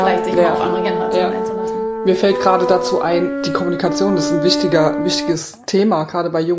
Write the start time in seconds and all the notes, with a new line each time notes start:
0.00 A3
2.28 B3
3.07 C#4
3.82 D4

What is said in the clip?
vielleicht sich ja. mal auf andere Generationen ja. einzulassen. Mir fällt gerade dazu ein, die Kommunikation ist ein wichtiger, wichtiges Thema, gerade bei Jung